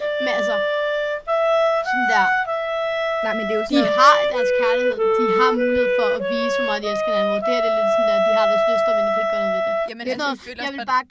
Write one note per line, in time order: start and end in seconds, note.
0.00 1.22 D5
1.26 1.84 E5
1.84 2.46 F#5
2.46 3.69 E5
3.72 4.32 D5
4.32 4.94 B4
4.96 5.56 A4
5.56 6.18 B4
6.19 6.80 C#5
6.82 7.41 D#5
7.41 9.88 E5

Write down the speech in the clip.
Men altså, sådan der, nej, men det er jo sådan de noget, har deres kærlighed, de har mulighed for at vise, hvor meget de elsker hinanden, hvor det her det er lidt sådan der, de har deres lyster, men de kan ikke gøre noget ved det. Jamen, Det er altså, jeg noget, jeg vil bare...